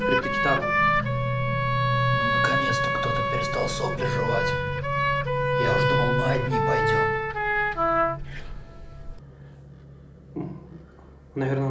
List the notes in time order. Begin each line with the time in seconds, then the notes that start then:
0.00 B4
0.22 C#5
0.60 D5
1.05 C#5
3.98 B4
4.82 C#5
5.25 B4
6.50 A4
7.34 G#4
7.75 E4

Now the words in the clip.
хребты титанов. Ну, наконец-то кто-то перестал сопли жевать. Я уж думал, мы одни пойдем. Наверное,